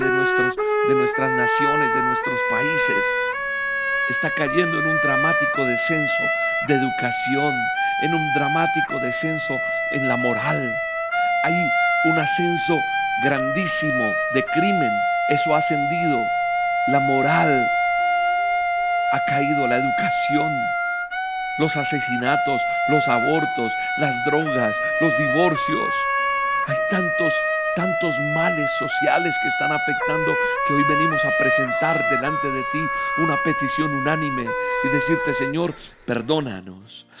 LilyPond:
\new Staff \with { instrumentName = "trumpet" } { \time 4/4 \tempo 4 = 54 fis'8 gis'8 a'4 b'4 cis''4 | d''4 e''4 fis''4 g''4 | e''2 f''4 g''4 | dis''4 f''2.~ |
f''2. fis''4 | f''4 fis''4 dis''4 cis''4 | dis''4 e''4 fis''4 b'8 cis''8 | dis''8 e''8 cis''2 b'4 | }